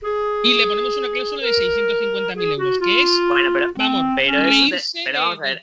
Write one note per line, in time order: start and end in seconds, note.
0.02 1.41 G#4
1.41 2.34 A#4
2.35 2.57 G#4
2.57 2.80 F#4
2.80 3.74 F4
3.74 4.21 C4
4.24 4.69 C#4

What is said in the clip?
y le ponemos una cláusula de 650.000 euros, que es, Bueno, pero vamos, Pero eso te- reírse pero vamos de- a del ver.